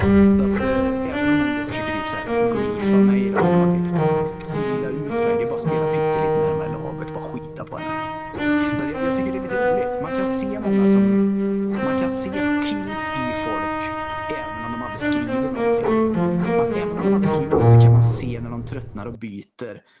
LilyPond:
\new Staff \with { instrumentName = "double bass" } { \time 4/4 \tempo 4 = 106 g4 c'4 d'4 dis'4 | ais8 gis8 g4 f4 dis4 | gis4 ais4 dis2~ | dis4.~ dis16 dis'4 d'4 c'16~ |
c'8. b4 c'4 g4~ g16~ | g8. c'4 d'4 dis'4~ dis'16~ | dis'2~ dis'8 d'8 c'8 ais8 | a8 f8 ais8 gis8 g8 dis8 ais,4 | }